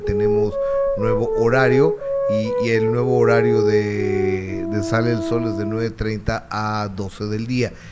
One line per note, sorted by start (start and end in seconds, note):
0.00 0.49 G#4
0.49 0.97 C#5
0.97 1.22 B4
1.24 1.47 A4
1.47 1.97 G#4
1.98 2.43 C#5
2.43 2.68 B4
2.73 2.96 A4
2.96 3.94 G#4
3.94 4.44 F#4
4.46 5.95 E4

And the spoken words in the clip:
Tenemos nuevo horario y, el nuevo horario de, Sale el Sol es de 9.30 a 12 del día.